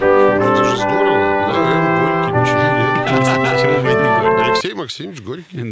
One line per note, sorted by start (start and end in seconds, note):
0.00 1.52 G3
0.00 0.36 B3
0.00 0.76 D4
0.00 0.39 G4
0.39 0.77 C4
0.39 0.77 A4
0.76 1.53 D4
0.76 3.83 G4
0.76 1.54 B4
1.52 2.29 E3
1.52 2.30 E4
1.52 2.30 C5
2.31 3.09 B2
2.31 3.08 D4
2.31 3.04 D5
3.04 3.84 C3
3.04 3.80 E5
3.10 3.48 C4
3.49 3.84 B3
3.83 4.61 F#3
3.83 4.61 A3
3.83 4.60 A4
3.83 4.22 D5
4.24 4.61 C5